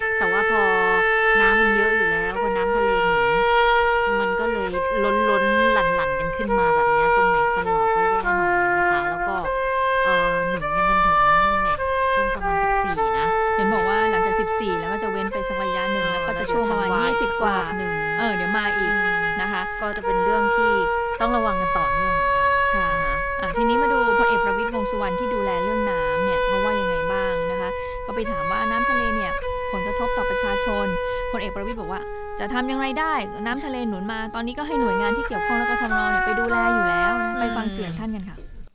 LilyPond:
\new Staff \with { instrumentName = "oboe" } { \time 4/4 \tempo 4 = 51 a'2 ais'2 | c''4. ais'4 a'8 f'4 | c''4 d''4 c''8 g'8 a'4~ | a'4 c''4 ais'4 gis'4~ |
gis'4 ais'4 cis''2 | ais'4 b'2. | cis''4 b'2 gis'4~ | gis'4. ais'8 gis'8 fis'8 f'4 | }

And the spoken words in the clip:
แต่ว่าพอน้ำมันเยอะอยู่แล้ว พอน้ำทะเลหนุนมันก็เลยล้นล้นหลั่นหลั่นกันขึ้นมาแบบเนี้ยตรงไหนฟันหลอก็แย่หน่อยอะนะคะ แล้วก็เอ่อหนุนกันจนถึงนู่นเนี่ยช่วงประมาณ 14 นะ เห็นบอกว่าหลังจาก 14 แล้วก็จะเว้นไปสักระยะหนึ่งเออแล้วก็จะแล้วเดี๋ยวช่วงประมาณธันวาอีกสัก20 กว่ารอบหนึ่งเออเดี๋ยวมาอีกอืมนะคะ ก็จะเป็นเรื่องที่ ต้องระวังกันต่อเนื่องเหมือนกันค่ะนะคะอะทีนี้มาดูพลเอกประวิตยวงษ์สุวรรณที่ดูแลเรื่องน้ำเนี่ยเขาว่ายังไงบ้างนะคะก็ไปถามว่าน้ำทะเลเนี่ยผลกระทบต่อประชาชนพลเอกประวิตยบอกว่าจะทำอย่างไรได้น้ำทะเลหนุนมาตอนนี้ก็ให้หน่วยงานที่เกี่ยวข้องแล้วก็ทมนเนี่ยไปดูแลอยู่แล้วนะไปฟังเสียงท่านกันค่ะ